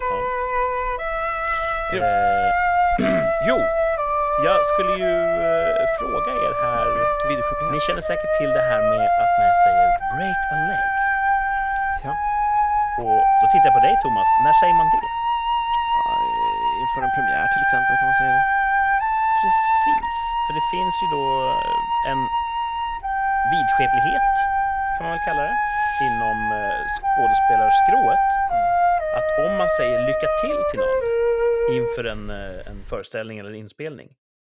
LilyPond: \new Staff \with { instrumentName = "flute" } { \time 4/4 \tempo 4 = 60 b'4 e''4 f''4 e''4 | d''4 e''4 d''2 | dis''4 f''4 g''2 | gis''4 g''4 a''4 ais''4~ |
ais''4 g''2 a''4 | ais''2. g''4~ | g''4 gis''2 g''4~ | g''8 f''8 dis''4. d''16 c''16 ais'4 | }